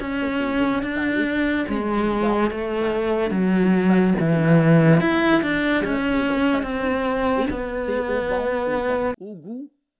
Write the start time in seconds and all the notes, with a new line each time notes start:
0.00 C#4
0.82 D4
1.68 G#3
2.50 A3
3.30 F#3
4.19 E3
5.00 E4
5.42 D4
5.84 C#4
6.62 C4
7.50 B3